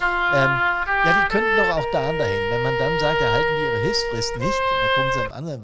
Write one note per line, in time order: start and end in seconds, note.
0.00 0.85 F4
0.85 1.29 G4
1.29 1.73 A4
1.76 4.40 A#4
4.40 5.28 C5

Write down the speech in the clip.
Ähm, ja, die könnten doch auch da dahin. Wenn man dann sagt, erhalten die ihre Hilfsfrist nicht, und dann gucken sie am anderen,